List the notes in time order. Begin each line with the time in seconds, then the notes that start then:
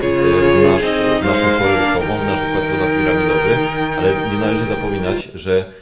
0.00 C#3 F4 G#4 C#5
0.80 C4 D#4 D#5
1.22 G#3 C5 F5
1.61 A#3 D4 A#4
1.99 D#3 D#4 G5
5.04 F4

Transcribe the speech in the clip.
e, w, nasz, w naszą korę ruchową, w nasz układ pozapiramidowy, ale nie należy zapominać, że